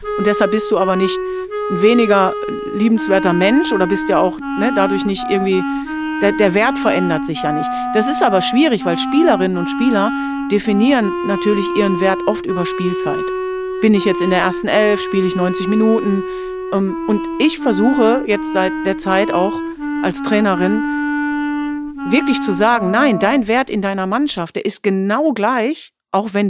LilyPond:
\new Staff \with { instrumentName = "clarinet" } { \time 4/4 \tempo 4 = 82 gis'4 fis'4 gis'2 | dis'2 cis'4 b8 cis'8 | dis'4 cis'4 b2 | c'4 cis'4. c'8 f'4~ |
f'4 fis'2 f'4 | fis'2. e'4 | d'4 dis'4 e'4 d'8 cis'8 | d'2 cis'4 a4 | }